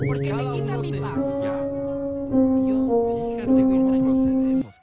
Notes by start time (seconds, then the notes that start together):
0.00 C#3
1.15 C#4
2.31 C4
2.87 A#3
3.46 C4